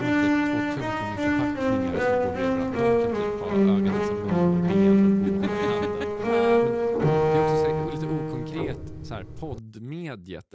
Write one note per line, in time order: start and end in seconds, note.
0.00 0.78 D4
0.80 1.17 D#4
1.17 1.55 D4
1.55 1.94 C4
1.97 2.34 B3
2.34 2.73 C4
2.74 3.12 A#3
3.12 3.50 G#3
3.50 3.89 G3
3.90 4.29 G#3
4.29 4.68 F3
4.68 5.46 G3
5.46 6.23 G#3
6.23 7.01 A#3
7.03 8.59 D#3